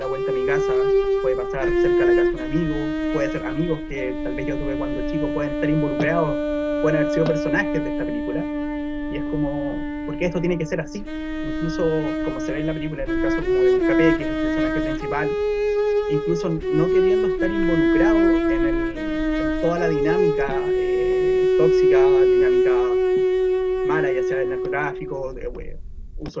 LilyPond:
\new Staff \with { instrumentName = "viola" } { \time 4/4 \tempo 4 = 76 g'2 f'4 dis'4~ | dis'4 d'2.~ | d'1~ | d'2 dis'2~ |
dis'8 e'8 fis'8 e'8 dis'4 gis'4~ | gis'4 fis'4 e'2 | dis'4 gis'4 fis'2~ | fis'1 | }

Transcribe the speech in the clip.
la vuelta a mi casa, puede pasar cerca de la casa de un amigo, puede ser amigos que tal vez yo tuve cuando chico, pueden estar involucrados, pueden haber sido personajes de esta película, y es como, ¿por qué esto tiene que ser así? Incluso como se ve en la película, en el caso como de Buscapé, que es el personaje principal, incluso no queriendo estar involucrado en, el, en toda la dinámica eh, tóxica, dinámica mala, ya sea del narcotráfico, de, uso